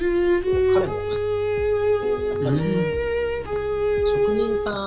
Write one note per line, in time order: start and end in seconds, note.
0.00 0.42 F4
0.42 0.85 F#4
0.86 2.58 G#4
2.59 3.44 A#4
3.45 4.71 G#4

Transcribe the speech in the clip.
ど彼も同じようなことでやっぱり、うん。職人さ